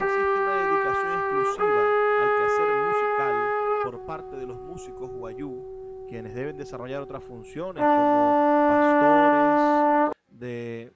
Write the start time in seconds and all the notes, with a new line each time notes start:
0.00 G4
1.58 G#4
3.88 F#4
7.77 D4